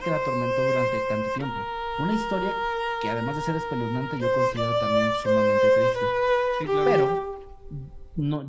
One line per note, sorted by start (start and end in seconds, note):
0.00 1.40 C5
1.40 4.20 A#4
4.20 4.54 C5
4.56 5.25 D5
5.25 5.94 C5
5.94 6.64 B4
6.66 7.36 G4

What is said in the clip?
que la atormentó durante tanto tiempo. Una historia que además de ser espeluznante yo considero también sumamente triste. Sí, claro. Pero no,